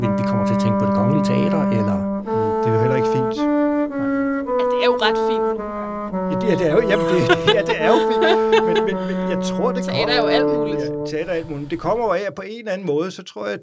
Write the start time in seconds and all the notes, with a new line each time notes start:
0.00 G3
2.25 A3
3.34 D4
3.88 C#4
4.45 B3
4.99 A3
5.57 G#3
6.11 F#3
6.68 E3
7.78 A3
8.89 F#3
10.02 D3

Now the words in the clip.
vi kommer til at tænke på det kongelige teater, eller? Mm, det er jo heller ikke fint. Nej. Ja, det er jo ret fint nogle gange. Ja, det, det er jo, jamen det, ja, det er jo fint. Men, men, men jeg tror, det teater kommer... Teater er jo alt muligt. Ja, teater er alt muligt. Men det kommer jo af, at på en eller anden måde, så tror jeg, at